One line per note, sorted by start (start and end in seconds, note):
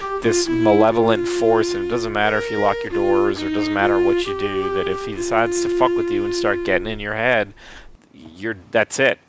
0.00 0.22 G4
0.24 0.46 F4
0.46 0.87 E4
0.87 2.21 F4
2.22 2.90 A#4
2.90 3.35 F4
3.37 3.80 D#4
3.80 4.24 F4
4.24 5.14 G4
5.16 6.95 F4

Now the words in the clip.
this malevolent force, and it doesn't matter if you lock your doors or it doesn't matter what you do. That if he decides to fuck with you and start getting in your head, you're that's it.